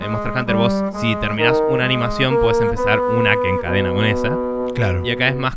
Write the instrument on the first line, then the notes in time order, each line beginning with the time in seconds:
bassoon
0.00 G#3
0.46 G3
0.93 G#3
1.37 D#3
1.81 G#3
2.28 A#3
2.75 B3
3.64 B2